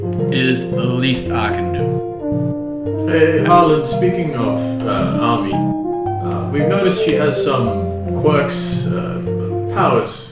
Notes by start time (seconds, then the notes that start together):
0.01 F3
1.48 F4
2.20 D4
2.92 D#4
3.67 A#3
4.37 C4
5.11 D4
5.49 D#4
5.83 F4
6.21 F3
6.59 A#3
6.94 A3
7.34 G3
8.05 F3
9.50 F4